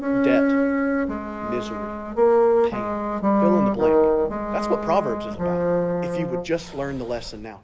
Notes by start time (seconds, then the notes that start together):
0.00 C#4
1.08 G#3
2.15 A#3
2.71 G#3
3.21 G3
3.77 D#3
4.29 G#3
5.38 F3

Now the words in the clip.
debt, misery, pain. Fill in the blank. That's what Proverbs is about. If you would just learn the lesson now,